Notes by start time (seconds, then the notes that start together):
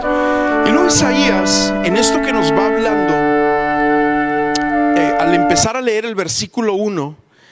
0.00 B3 D4 F#4 D5
0.48 A3
0.95 G3 B4 E5
1.88 A3 C#4 A4
2.83 D3 D4 F#5
4.70 D4 F5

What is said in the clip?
Y luego Isaías, en esto que nos va hablando, eh, al empezar a leer el versículo 1,